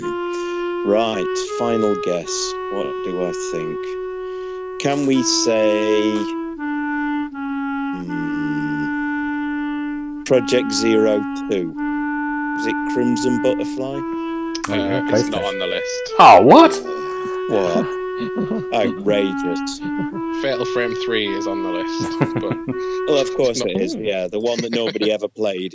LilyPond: \new Staff \with { instrumentName = "clarinet" } { \time 4/4 \tempo 4 = 82 f'4. fis'8 gis'4 fis'4~ | fis'2. e'4~ | e'4 d'4 cis'4 d'4~ | d'2 cis'2 |
d'2. e'4 | d'4 b'4 a'8 g'8 fis'4~ | fis'2 cis'4 d'8 e'8 | fis'4 e'2 fis'4 | }